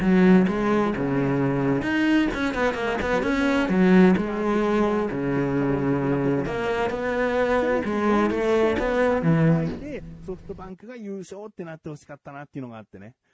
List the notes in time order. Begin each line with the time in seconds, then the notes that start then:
0.00 F#3
0.47 G#3
0.96 C#3
1.82 D#4
2.34 C#4
2.54 B3
2.74 A#3
3.01 B3
3.22 C#4
3.68 F#3
4.16 G#3
5.10 C#3
6.45 A#3
6.90 B3
7.84 G#3
8.30 A3
8.78 B3
9.22 E3